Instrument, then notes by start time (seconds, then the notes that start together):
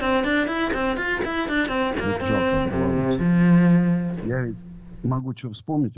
cello
0.00 C4
0.24 D4
0.47 E4
0.73 C4
0.97 F4
1.24 E4
1.48 D4
1.68 C4
1.99 A#3
2.20 C4
2.70 C3
3.18 F3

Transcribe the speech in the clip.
Вот жалко оборвалось. Я ведь могу что вспомнить.